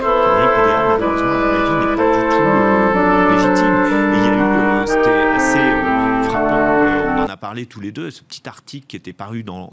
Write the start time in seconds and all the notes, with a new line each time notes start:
0.00 B3 E4 A4 C5
0.54 A3
0.98 G#3 E4 B4 D5
1.97 A3 A4 C5
2.43 G3
2.92 F#3 D4 D5
3.42 C5
3.89 G3 A#4
4.37 F#4
4.86 D#3 D#4 G4
5.33 C3 A4
5.81 A2 C4
6.30 D3 A3 F#4
6.77 D4
7.03 C4